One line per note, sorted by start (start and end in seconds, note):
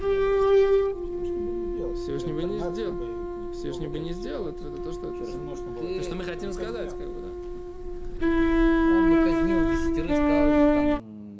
0.00 0.91 G4
0.91 8.18 F4
8.20 10.07 E4
10.07 11.00 D4